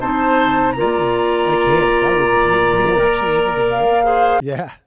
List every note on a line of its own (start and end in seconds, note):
0.00 0.74 C4
0.00 0.74 D#4
0.00 0.73 C5
0.00 0.72 A5
0.72 4.40 A#3
0.72 2.95 F4
0.72 3.64 A#5
0.79 4.05 D5
2.95 4.03 A#4
3.69 4.40 F5
4.03 4.40 G#4
4.03 4.40 C5